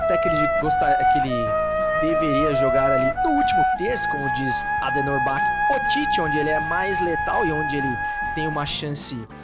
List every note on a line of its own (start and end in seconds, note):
0.00 0.62 E5
0.63 1.26 F#5
1.26 2.50 D#5
2.50 3.13 E5
3.14 3.75 F#5
3.75 8.75 G#5